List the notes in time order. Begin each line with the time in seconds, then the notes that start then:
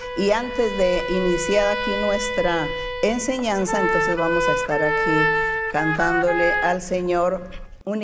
0.00 B4
3.66 A4
4.16 B4
4.69 A4
5.75 G#4
5.98 F#4
6.26 G#4